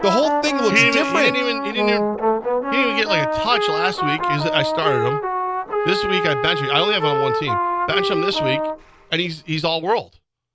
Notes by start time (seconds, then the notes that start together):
0.00 E4
0.23 D4
0.45 C#4
1.74 G#3
2.19 A3
2.43 B3
2.61 C#4
3.05 D#4
3.50 G#4
3.97 F#4
4.19 F4
4.39 D#4
4.82 G#4
5.22 F#4
5.71 G#4
7.00 A4
7.47 F4
7.90 G4
8.33 D#4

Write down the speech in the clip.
The whole thing looks he different. Even, he didn't even he didn't even he didn't even get like a touch last week. Is I started him this week. I bench him. I only have him on one team. Bench him this week, and he's he's all world.